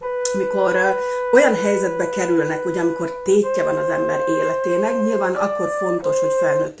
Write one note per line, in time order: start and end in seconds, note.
0.01 3.42 B4
3.42 5.35 C5
5.35 6.00 D5
6.03 6.68 C5